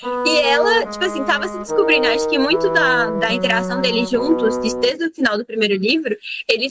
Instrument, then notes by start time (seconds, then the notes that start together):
bassoon
0.02 B3
0.42 A#3
0.83 G#3
1.67 D#3
2.48 E3
3.27 F#3
4.12 B2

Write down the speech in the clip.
E ela, tipo assim, tava se descobrindo. Acho que muito da, da interação deles juntos, desde o final do primeiro livro, ele